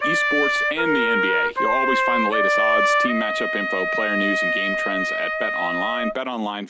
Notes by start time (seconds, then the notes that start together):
0.00 D5
0.77 A#4
1.56 C5
2.31 D5
3.07 D#5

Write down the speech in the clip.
esports and the NBA. You'll always find the latest odds, team matchup info, player news, and game trends at BetOnline. BetOnline